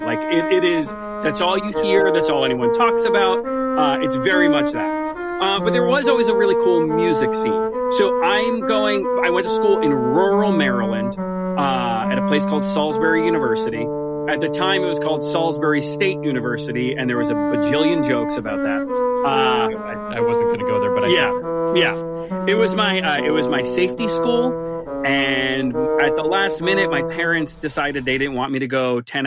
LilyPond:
\new Staff \with { instrumentName = "bassoon" } { \time 4/4 \tempo 4 = 70 dis'4 gis4 dis4 ais4 | c'4 d'8 dis'8 f'8 f8 ais4 | a4 b4 c'8 b8 a4 | g4 fis4 g4 a4 |
d1 | d'4. cis'8 b8 a8 gis8 ais8 | b4 e4 fis4 b,4 | e4 cis4 dis4 e4 | }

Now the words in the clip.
Like it, it is. That's all you hear. That's all anyone talks about. Uh, it's very much that. Uh, but there was always a really cool music scene. So I'm going. I went to school in rural Maryland uh, at a place called Salisbury University. At the time, it was called Salisbury State University, and there was a bajillion jokes about that. Uh, I, I wasn't going to go there, but I yeah, found it. yeah. It was my uh, it was my safety school, And at the last minute, my parents decided they didn't want me to go 10